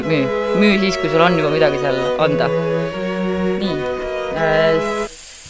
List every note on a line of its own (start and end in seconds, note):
0.00 0.72 G#3
0.00 0.75 G#4
0.00 0.74 B4
0.00 1.46 E5
0.75 1.48 A#3
0.75 2.18 F#4
0.75 1.82 C#5
1.46 2.19 B3
1.46 2.18 D#5
1.82 2.91 B4
2.18 2.91 E3
2.18 2.91 G#4
2.18 3.63 C#5
2.91 3.61 F#3
2.91 4.35 F#4
2.91 3.63 A#4
3.61 3.97 B3
3.61 5.07 B4
3.61 4.36 D#5
4.02 4.35 A#3
4.35 5.07 G#3
4.35 5.07 G#4
4.35 5.07 E5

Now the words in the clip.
müü, müü siis, kui sul on juba midagi seal anda. nii äh,,